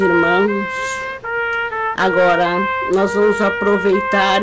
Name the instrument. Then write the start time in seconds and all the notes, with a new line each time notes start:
trumpet
0.00 A#4
0.47 C5
1.23 A#4
1.71 A4
1.99 A#4
2.44 C5
2.97 A#4
3.92 C5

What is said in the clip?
irmãos, agora nós vamos aproveitar